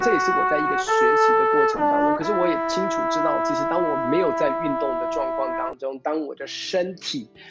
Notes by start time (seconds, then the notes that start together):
0.00 F#4
0.87 A4
1.76 D4
2.21 E4